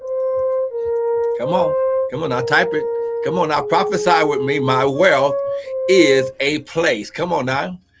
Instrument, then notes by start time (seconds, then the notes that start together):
horn
0.00 C5
0.70 A#4
1.40 C5
2.12 A#4
3.56 G#4
4.92 C#5
5.64 C5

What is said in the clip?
Come on. Come on now. Type it. Come on now, prophesy with me. My wealth is a place. Come on now.